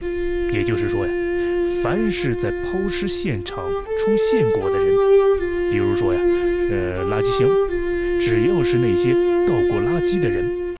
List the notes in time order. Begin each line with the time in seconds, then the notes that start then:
0.01 F4
3.47 G4
3.86 A4
4.62 G4
5.38 F4
6.96 G4
7.68 F4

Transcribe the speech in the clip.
也就是说呀，凡是在抛尸现场出现过的人，比如说呀，是垃圾箱，只要是那些倒过垃圾的人，